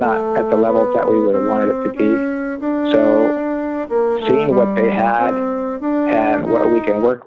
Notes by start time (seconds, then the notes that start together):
0.00 A3
0.65 B3
1.32 C4
1.94 C#4
2.59 D4
3.89 A#3
4.19 A3
4.49 G3
5.18 C4
5.80 D4
6.43 D#4